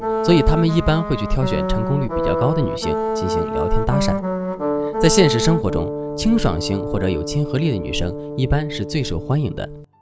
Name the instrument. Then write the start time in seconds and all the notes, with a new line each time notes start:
bassoon
0.00 A3
0.66 G#3
1.40 F#3
2.08 E3
2.81 A3
3.89 G3
4.21 F#3
4.57 D3
4.92 A3
5.62 D3